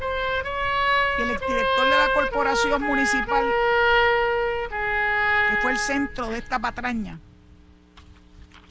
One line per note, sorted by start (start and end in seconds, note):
0.00 0.44 C5
0.44 1.38 C#5
1.41 2.31 C5
2.31 2.79 A#4
2.80 3.27 G#4
3.27 4.69 A#4
4.71 6.12 G#4